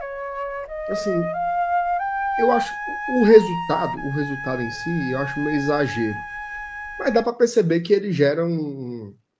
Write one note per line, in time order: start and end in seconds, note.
0.00 0.66 C#5
0.67 1.33 D#5
1.33 1.98 F5
1.98 2.63 G5
2.63 3.29 G#5
3.29 3.95 A#5
3.96 7.25 G#5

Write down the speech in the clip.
assim, eu acho o resultado, o resultado em si, eu acho um exagero. Mas dá para perceber que ele gera um,